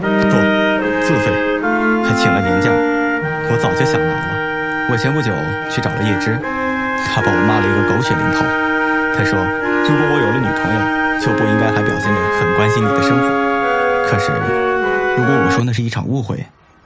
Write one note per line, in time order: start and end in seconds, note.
0.00 0.80 G3
0.00 2.01 D#4
0.00 0.81 A#4
0.00 0.79 D#5
0.79 1.62 G#3
0.79 1.61 G#4
0.79 1.59 C5
1.61 2.42 A3
1.61 2.42 F4
1.61 3.21 F5
2.01 2.41 C4
2.42 3.22 A#3
2.42 3.22 D4
2.42 6.42 A#4
3.21 5.62 D#3
3.21 7.20 D#4
3.21 6.41 G5
5.62 6.00 D#4
6.00 6.40 D4
6.41 7.22 C4
6.41 7.19 C5
6.41 8.01 G#5
7.19 8.03 D4
7.19 8.00 F4
7.19 11.19 A#4
8.01 9.61 D#4
8.01 9.60 D#4
8.01 9.61 G5
9.60 10.40 D4
9.60 10.41 F4
9.60 10.41 G#5
10.42 12.02 D#4
10.42 11.22 D#4
10.42 11.21 G5
11.21 12.02 C4
11.21 12.01 G#4
11.21 12.81 G#5
12.02 12.83 G#3
12.02 14.42 G#4
12.02 12.80 C5
12.80 13.61 C#4
12.80 14.80 C#5
12.80 14.39 F5
13.61 14.41 B3
14.39 14.81 A#3
14.39 15.23 F#4
14.39 15.59 F#5
14.81 15.21 G#3
14.81 15.21 B4
15.21 15.60 A#3
15.21 15.60 C#4
15.21 15.60 C#5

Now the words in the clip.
不，自费，还请了年假。我早就想来了。我前不久去找了叶芝，他把我骂了一个狗血淋头。他说，如果我有了女朋友，就不应该还表现得很关心你的生活。可是，如果我说那是一场误会，